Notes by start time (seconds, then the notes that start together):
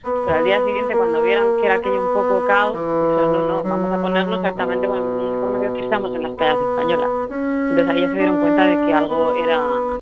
0.04 B3
0.91 A#3
1.81 B3
2.73 E3
3.63 F#3
4.55 B2
6.36 B3
7.28 C#4
8.17 D4
9.08 B3